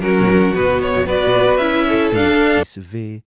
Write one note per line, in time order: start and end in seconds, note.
0.00 0.53 F#3
0.00 0.54 C#4
0.00 1.06 F#4
0.00 0.54 A#4
0.54 1.06 B2
0.54 1.07 B3
0.54 0.81 B4
0.81 1.08 C#5
1.06 1.58 B3
1.06 1.60 F#4
1.06 1.85 B4
1.06 1.57 D5
1.57 2.11 C#4
1.57 2.13 E4
1.57 2.10 E5
1.88 2.63 A4
2.13 2.63 D4
2.13 2.63 F5